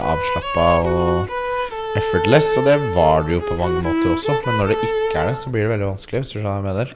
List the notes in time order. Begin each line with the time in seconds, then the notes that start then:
0.00 B4
0.42 C#5
0.84 F#4
1.28 B4
1.70 A4
3.38 G#4
3.63 F#4
3.84 E4
4.23 A4
4.43 B4
4.65 A4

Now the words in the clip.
avslappa og effortless. Og det var det jo på mange måter også. Men når det ikke er det, så blir det veldig vanskelig. Hvis du skjønner hva jeg.